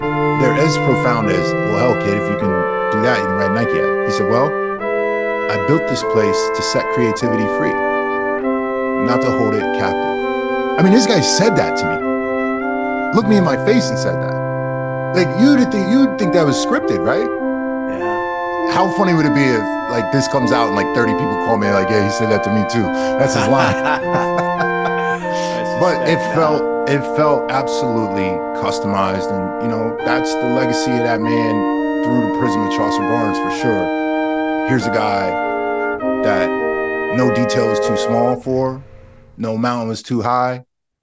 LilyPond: <<
  \new Staff \with { instrumentName = "trumpet" } { \time 4/4 \tempo 4 = 50 f''4 e''4 d''2 | e''4 c''4 d''4 e''4 | g''4. f''8 e''8 f''8 g''4~ | g''2. a''4~ |
a''2 g''2 | a''8 g''8 a''4 f''2~ | f''4 g''4 ais''4. gis''8 | g''4 f''4 dis''2 | }
  \new Staff \with { instrumentName = "horn" } { \time 4/4 a'8 b'8 c''2. | b'4 a'4 g'2~ | g'2. c''4~ | c''1 |
e''4 a'4 d''4 c''4~ | c''8 ais'8 c''4 ais'2~ | ais'1~ | ais'4. gis'8 g'4 c''4 | }
  \new Staff \with { instrumentName = "trombone" } { \time 4/4 f'4 g'4 a'4 g'4 | e'2 d'4 c'4 | d'8 c'8 d'4 c'8 d'8 e'4~ | e'4. f'8 g'8 e'8 f'4 |
e'4 f'2 e'4 | f'4 dis'4 d'2~ | d'4 dis'4 f'8 dis'8 f'4 | dis'4 d'4 dis'4 gis'4 | }
  \new Staff \with { instrumentName = "tuba" } { \time 4/4 d4 e4 fis4 g4 | gis4 a4 b4 c'4 | b2 c'4 c4~ | c4 c'8 d'8 e'8 c'8 f'8 e'8 |
d'8 cis'8 d'8 c'8 ais4 c'4 | f2 ais2~ | ais4 dis'4 d'2 | dis'4 ais4 c'8 ais8 gis8 ais8 | }
>>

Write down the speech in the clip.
they're as profound as well hell kid if you can do that you can write nike ad. He said well I built this place to set creativity free, not to hold it captive. I mean, this guy said that to me. Looked me in my face and said that. Like you'd think you'd think that was scripted, right? Yeah. How funny would it be if like this comes out and like 30 people call me like, yeah, he said that to me too. That's his line. but it not. felt it felt absolutely customized. And you know, that's the legacy of that man through the prism of Chaucer Barnes for sure. Here's a guy that no detail was too small for, no mountain was too high,